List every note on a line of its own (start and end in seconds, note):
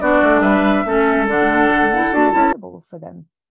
0.00 0.21 B3
0.00 0.86 D4
0.00 0.41 F#4
0.00 0.41 D5
0.23 0.42 A3
0.41 0.84 G3
0.41 0.84 B4
0.41 1.26 E5
0.85 1.26 A3
0.85 1.27 C#4
0.85 2.53 A4
1.26 2.11 D3
1.26 1.91 D4
1.26 2.14 F#5
1.93 2.12 E4
2.11 2.32 D4
2.11 2.31 F#4
2.11 2.53 A5
2.31 2.53 C#4
2.31 2.53 E4